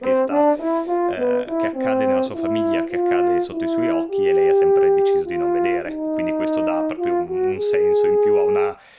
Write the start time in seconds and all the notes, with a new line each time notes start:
0.01 C4
0.29 D4
0.59 E4
0.86 F4
1.17 B3
1.47 E4
1.73 C4
2.33 E4
2.89 F4
3.51 E4
4.09 G4
5.25 F4
5.84 D#4
6.97 F4
7.27 F#4
7.55 G#4